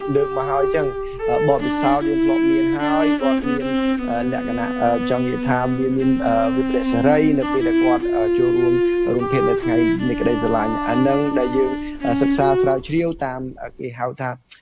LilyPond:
\new Staff \with { instrumentName = "viola" } { \time 4/4 \tempo 4 = 150 g'2. a'4 | d'4 e'2 d'4 | c'8 b8 c'4 b2~ | b2. c'4~ |
c'2~ c'8 d'8 e'4 | f'2. g'4 | e'4 d'2.~ | d'2 cis'4 fis'4 | }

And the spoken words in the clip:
លើកមកហើយអញ្ចឹងបបិសោតយើងធ្លាប់មានហើយគាត់មានលក្ខណៈចង់និយាយថាវាមានវិបត្តិសេរី នៅពេលដែលគាត់ចូលរួមរួមភេទនៅថ្ងៃនៃក្តីស្រឡាញ់អានឹងដែលយើងសិក្សាស្រាវជ្រាវតាមគេហៅថា